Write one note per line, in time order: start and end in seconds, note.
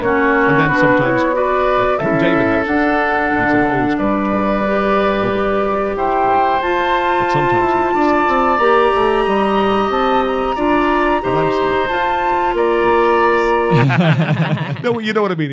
0.00 0.66 A#3
0.00 0.69 C#4
0.00 1.35 F#4
0.00 0.68 C#5
0.68 1.99 B3
0.68 1.02 D4
0.68 1.01 B4
1.02 1.32 E4
1.02 1.34 C#5
1.32 1.98 F#4
1.32 1.98 B4
1.32 1.97 D5
1.97 2.66 C#4
1.97 2.65 E4
1.97 3.96 A4
1.97 2.63 E5
2.65 4.63 D4
2.65 3.32 D4
2.65 3.97 F#5
3.32 3.98 D3
3.97 5.95 G3
3.97 5.95 B4
3.97 5.95 D5
4.66 6.62 G4
5.95 6.61 E4
5.95 7.93 C5
5.95 6.61 G5
6.61 7.59 F4
6.61 8.60 F4
6.61 8.57 A5
7.59 7.92 E4
7.93 8.26 D4
7.93 9.24 D5
8.27 8.58 C4
8.57 8.91 A#3
8.57 10.56 G4
8.57 9.89 A#5
8.94 9.26 A3
9.24 9.89 G3
9.24 10.55 D#5
9.89 10.55 C4
9.89 10.23 A5
10.26 11.87 A#5
10.55 11.22 D4
10.55 11.20 F4
10.55 11.21 D5
11.20 11.89 D#4
11.20 11.86 G4
11.20 12.54 C5
11.87 13.84 F4
11.87 12.53 F4
11.87 12.53 A5
12.53 13.84 A#3
12.53 13.84 D5
12.53 13.84 A#5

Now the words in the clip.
And, and then sometimes. Uh, David House is a, he's an old school tour operator, and I love him dearly, and he does great, great work. But sometimes he just says, you know, this it would be better if you did this and this, and I'm looking at him and saying, you're a genius. no, you know what I mean.